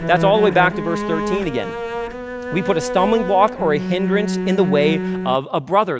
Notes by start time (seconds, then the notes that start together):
0.00 E3
0.34 F#3
0.53 E3
0.70 G#3
1.43 A#3
2.11 B3
3.58 F#3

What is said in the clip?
That's all the way back to verse 13 again we put a stumbling block or a hindrance in the way of a brother.